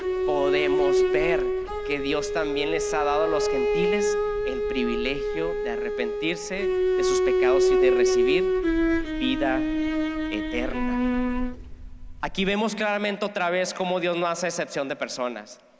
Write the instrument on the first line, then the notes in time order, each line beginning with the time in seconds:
viola
0.00 F#4
1.66 G#4
6.58 F#4
8.63 E4
9.04 D#4
10.71 B3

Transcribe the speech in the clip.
podemos ver que Dios también les ha dado a los gentiles el privilegio de arrepentirse de sus pecados y de recibir vida eterna. Aquí vemos claramente otra vez cómo Dios no hace excepción de personas.